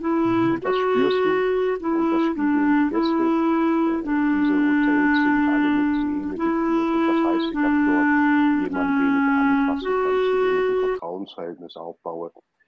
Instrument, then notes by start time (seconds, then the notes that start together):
clarinet
0.00 E4
0.62 F#4
1.79 E4
2.34 D4
2.91 E4
4.03 D4
6.37 E4
7.52 D4
8.69 C#4
9.81 F#4